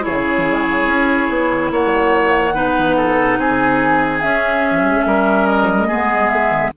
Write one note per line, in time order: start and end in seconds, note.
0.00 2.50 E4
0.00 1.71 G#4
0.00 1.71 C#5
0.09 0.86 C#3
0.86 1.27 C#4
1.28 1.70 B3
1.70 2.54 A#3
1.70 2.54 C#5
1.70 3.39 F#5
2.54 3.37 B3
2.54 4.21 D#4
2.54 2.95 B4
2.96 3.38 A4
3.37 4.20 C4
3.37 5.05 G#4
3.37 4.21 G#5
4.21 5.88 C#4
4.21 5.06 C#4
4.21 5.46 E5
5.06 5.89 G3
5.06 5.87 A#4
5.46 6.29 D#5
5.87 6.72 G#3
5.87 6.72 B3
5.87 6.70 G#4
6.29 6.70 E5